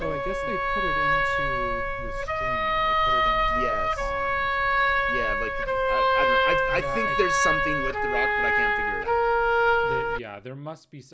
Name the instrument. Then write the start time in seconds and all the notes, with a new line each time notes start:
oboe
0.00 C#5
2.26 D#5
3.96 C#5
5.66 C5
6.79 C#5
7.93 G#4
9.06 A#4